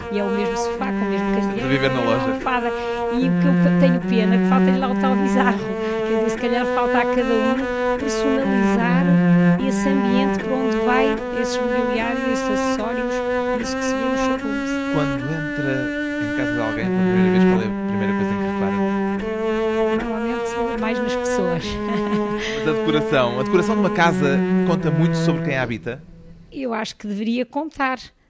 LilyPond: \new Staff \with { instrumentName = "cello" } { \time 4/4 \tempo 4 = 75 ais4 g4 c'4 ais4 | f4 fis4 g4 a4 | b4 c'8 b8 a8 g8 f4 | g4 a4 b4 c'4 |
b4 c'4 cis'4 d'4~ | d'4 fis4 g2 | a4 ais4 b4 gis4 | a4 gis4 fis4 e4 | }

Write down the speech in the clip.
E é o mesmo sofá, com o mesmo candeeiro, viver na loja. almofada. E o que eu tenho pena é que falta-lhe lá o tal bizarro, quer dizer, se calhar falta a cada um personalizar esse ambiente para onde vai esses mobiliários, esses acessórios e isso que se vê nos showrooms. Quando entra em casa de alguém pela primeira vez, qual é a primeira coisa em que repara? Normalmente mais nas pessoas. Mas a decoração, a decoração de uma casa conta muito sobre quem a habita? Eu acho que deveria contar.